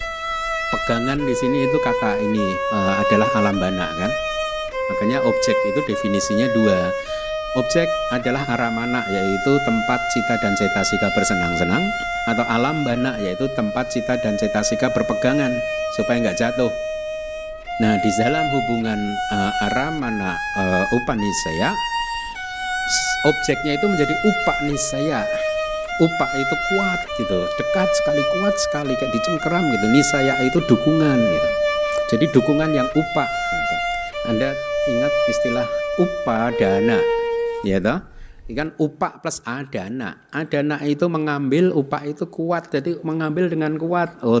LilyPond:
\new Staff \with { instrumentName = "violin" } { \time 4/4 \tempo 4 = 51 e''4 b'4 cis''4 dis''4 | c''4 cis''4 dis''4 f''4~ | f''2. dis''4~ | dis''2. f''4 |
fis''4 gis''4 ais''4 fis''4 | f''4 dis''4 f''4 d''4~ | d''8 dis''8 f''4 d''4. dis''8 | f''4 d''2 ais'4 | }